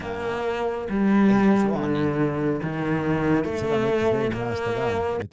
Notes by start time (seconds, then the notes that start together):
0.01 A#3
0.89 G3
1.74 D3
2.62 D#3
3.44 A3
4.33 A#3